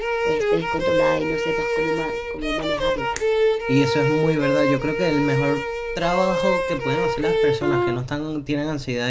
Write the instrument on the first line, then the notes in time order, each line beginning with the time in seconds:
violin
0.00 A#4
0.39 G#4
0.60 A#4
0.79 C5
1.19 A#4
2.41 D#5
2.62 D5
2.79 C5
2.97 A#4
3.20 A4
3.60 A#4
4.39 C5
4.79 A#4
5.99 C5
6.79 A#4
7.21 A4
7.61 F4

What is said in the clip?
pues esté descontrolada y no sepas cómo, ma- cómo manejarlo. Y eso es muy verdad. Yo creo que el mejor trabajo que pueden hacer las personas que no están, tienen ansiedad